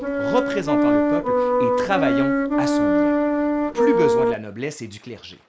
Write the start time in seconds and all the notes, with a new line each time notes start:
0.00 C#4
0.65 D4
1.23 B3
1.89 C#4
2.49 D4
3.75 A#3